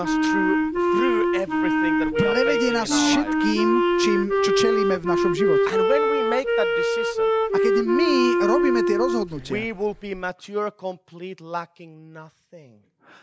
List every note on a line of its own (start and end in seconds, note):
0.00 0.71 D#4
0.71 1.43 F4
1.47 2.12 D#4
2.12 2.83 A#4
2.87 3.23 D4
3.23 3.54 D#4
3.54 4.26 F4
4.27 4.98 G4
5.03 5.36 F4
5.36 5.69 G4
5.69 6.41 A4
6.43 7.14 A#4
7.14 7.49 A4
7.49 7.84 G4
7.84 9.27 F4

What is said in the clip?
us through through everything that we Prevedie nás všetkým, čím, čo čelíme v našom živote. And when we make that decision, A keď my robíme tie rozhodnutia, we will be mature, complete, lacking nothing.